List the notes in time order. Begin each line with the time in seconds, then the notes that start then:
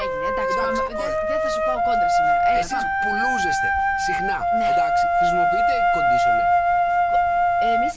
0.00 C5
0.89 D#5
1.75 F5
2.68 G5
4.39 F5